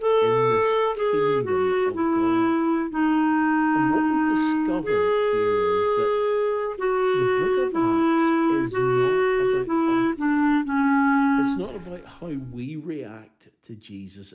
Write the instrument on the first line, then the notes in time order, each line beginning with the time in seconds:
clarinet
0.00 A4
0.95 G#4
1.43 F#4
1.93 E4
2.90 D#4
4.83 G#4
6.78 F#4
7.71 E4
8.71 F#4
9.65 E4
10.17 D4
10.64 C#4